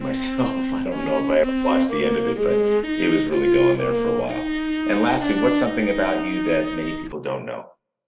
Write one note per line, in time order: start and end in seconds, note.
0.00 0.92 C4
0.92 1.39 C#4
1.43 1.89 C4
1.89 2.36 A#3
2.36 2.83 G#3
2.83 3.30 D#4
3.33 3.78 F4
3.78 4.25 A#3
4.29 5.20 D#4
5.20 5.65 D4
5.65 7.07 D#4